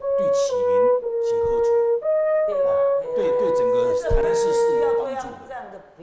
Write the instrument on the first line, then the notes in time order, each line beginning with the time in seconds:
horn
0.00 C#5
0.49 B4
1.02 A#4
2.02 D#5
2.51 C#5
3.04 B4
4.04 A#4